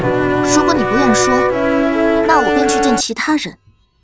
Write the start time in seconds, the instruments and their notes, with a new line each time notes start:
0.00 double bass B2, cello D4, horn F#4, flute B4
0.74 double bass B3, cello F#4, horn B4, flute D5
1.49 double bass C#4, cello E4, flute E5
1.91 horn A4
2.26 cello D4, double bass D4, flute F#5
2.64 cello C#4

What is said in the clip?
如果你不愿说，那我便去见其他人。